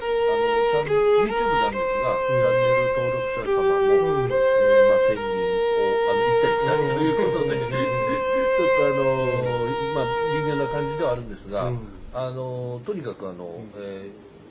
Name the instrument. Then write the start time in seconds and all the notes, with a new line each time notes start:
violin
0.00 A#4
0.88 G#4
1.29 A#4
1.72 C5
3.45 G4
4.29 C5
5.15 A#4
7.70 C5
9.44 A#4